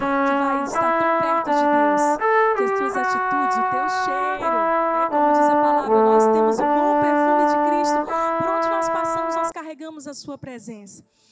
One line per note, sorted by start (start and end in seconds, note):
0.00 0.70 C#4
0.74 1.46 E4
1.46 2.19 D4
2.19 2.55 A4
2.55 2.92 G4
2.93 4.40 F#4
4.41 5.11 E4
5.11 5.84 D4
5.84 6.58 A3
6.60 8.06 D4
8.08 9.52 E4